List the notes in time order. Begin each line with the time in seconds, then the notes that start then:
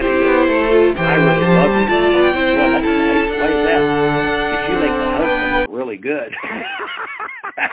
0.00 C4 E4 G4 C5
0.24 B3
0.47 A3 A4
0.70 F4
0.95 E3 G4 C5 G5
1.40 F3 A5
1.64 G3
1.88 A3 F4 D5
2.12 B3
2.21 G5
2.34 C4 E4 C5
2.59 A#4
2.82 C#4 A4 A5
3.28 D4 F#5
3.77 D3
4.24 D4
4.74 C4
5.19 B3 B4 G5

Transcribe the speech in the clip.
And he goes, I really love you. I said, boy, that's nice. Why is that? Because you make my husband look really good.